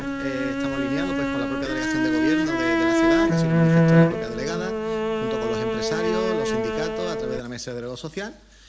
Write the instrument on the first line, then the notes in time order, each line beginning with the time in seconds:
cello
0.00 C#4
1.66 D#4
2.47 E4
3.29 E3
4.11 A3